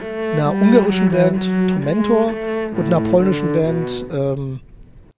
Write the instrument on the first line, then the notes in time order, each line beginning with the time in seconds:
cello
0.00 A3
0.44 G3
0.89 F#3
1.10 E3
1.36 F#3
1.83 G#3
2.29 A3
2.72 A2
3.18 D3
3.63 B2